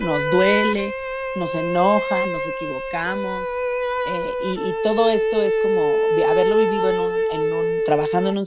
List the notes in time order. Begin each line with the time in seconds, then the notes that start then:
0.00 B4
0.76 C5
3.05 B4
4.55 A4